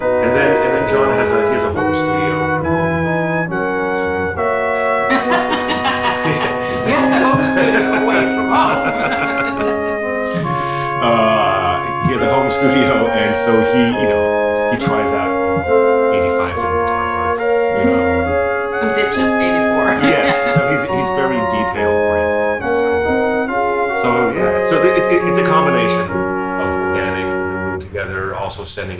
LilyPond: <<
  \new Staff \with { instrumentName = "trumpet" } { \time 4/4 \tempo 4 = 69 b'2 fis''4 gis''4 | fis''4 e''4 dis''2 | gis''4 fis''4 f''4 dis''4 | cis''2 f''4 g''4 |
gis''4 f''2 cis''4 | f''4. fis''8 gis''4 f''4 | ais''4 gis''4 fis''4 f''4 | dis''4 cis''4 ais'2 | }
  \new Staff \with { instrumentName = "horn" } { \time 4/4 fis'4 gis'4 b'2 | ais'4 cis''4 b'2 | gis'1~ | gis'2 cis''2 |
c''4 gis'8 ais'8 c''4 ais'4 | cis''2 dis''4 cis''4~ | cis''4 c''4 ais'4 gis'8 ais'8 | c''4 cis''4 fis'2 | }
  \new Staff \with { instrumentName = "trombone" } { \time 4/4 dis'4. e'8 fis'4 e'8 dis'8 | cis'4 fis'2. | dis'2~ dis'8 cis'4 c'8 | f'2 gis'4 ais'4 |
dis'4 cis'4 c'4 f'4 | ais'4 gis'2. | fis'8 f'8 dis'4 cis'8 dis'8 f'8 fis'8 | gis'2 cis'2 | }
  \new Staff \with { instrumentName = "tuba" } { \time 4/4 b8 ais8 gis4 dis4 e4 | fis4 ais4 b2 | c'2 cis'4 gis4 | cis2 cis'8 c'8 ais4 |
gis4 cis'4 a4 ais4~ | ais8 c'8 cis'4 c'4 cis'4 | fis4 gis4 ais8 c'8 cis'4 | fis4 f4 fis2 | }
>>